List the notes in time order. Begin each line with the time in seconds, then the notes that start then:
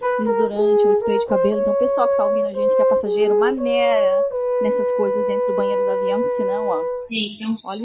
0.01 B4
0.25 A#4
0.54 G#4
1.01 A#4
1.28 C5
1.51 C#5
2.53 C5
3.03 G#4
3.57 C#5
4.31 B4